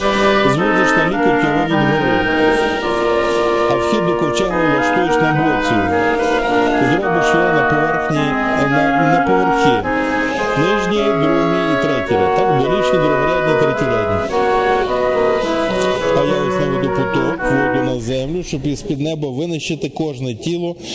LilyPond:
<<
  \new Staff \with { instrumentName = "flute" } { \time 4/4 \tempo 4 = 107 d''4 dis''4 f''4 g''4~ | g''4 d''2. | dis''8 f''8 fis''4 f''2~ | f''8 dis''2. f''8~ |
f''8 fis''4 gis''2 e''8~ | e''4. fis''4 dis''4.~ | dis''8 e''4 fis''4 dis''4 e''8 | dis''8 cis''2~ cis''8 b'4 | }
  \new Staff \with { instrumentName = "oboe" } { \time 4/4 b'4 a'4 ais'2~ | ais'1 | gis'4 ais'8 b'4 gis'8 b'8 ais'8 | gis'8 fis'2 gis'4.~ |
gis'8 ais'4 gis'4 c''4 cis''8~ | cis''2~ cis''8 b'4.~ | b'4. cis''4 b'4.~ | b'2 ais'4 fis'4 | }
  \new Staff \with { instrumentName = "clarinet" } { \time 4/4 g'4 dis'4 d'4 dis'4~ | dis'4 f'2. | dis'2.~ dis'8 d'8~ | d'8 ais2 c'4 cis'8~ |
cis'4. dis'4 gis'4.~ | gis'4. fis'2~ fis'8~ | fis'8 gis'4 fis'2 e'8 | fis'8 gis'8 fis'4. e'8 dis'4 | }
  \new Staff \with { instrumentName = "bassoon" } { \time 4/4 g4 c'4 ais8 gis8 g8 f8 | dis4 ais2. | b4 ais8 gis4 ais4 ais,8~ | ais,8 dis2 gis4 cis'8 |
c'8 ais4 c'4 gis4 cis'8~ | cis'4. ais4 b4. | ais8 gis4 ais4 b8 ais8 gis8 | fis8 e8 fis2 b,4 | }
>>